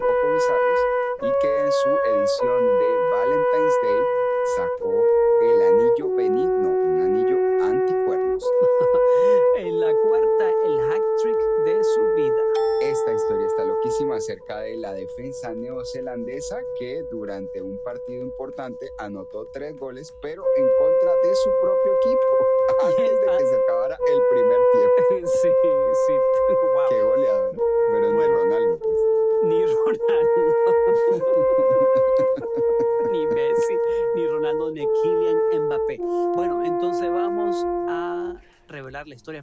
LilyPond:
\new Staff \with { instrumentName = "horn" } { \time 4/4 \tempo 4 = 50 b'4 cis''4 b'2 | ais'4 fis'2 b'4 | a'1 | b'1~ |
b'4 c''2. | b'4 c''2 ais'4 | a'4 ais'4 c''4 ais'4~ | ais'4 a'4 f'2 | }